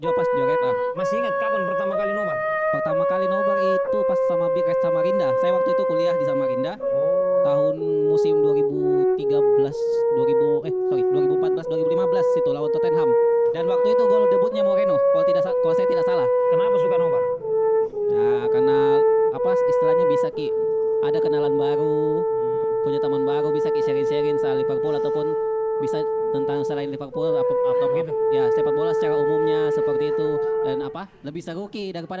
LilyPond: \new Staff \with { instrumentName = "horn" } { \time 4/4 \tempo 4 = 62 b'4 cis''4 dis''4 cis''4 | c''2. cis''4 | gis'4 fis'8 gis'8 ais'4 fis'4 | b'4 ais'4 b'4 cis''4 |
b'2 a'8 gis'8 a'4 | b'4 a'2.~ | a'1 | b'4 a'2. | }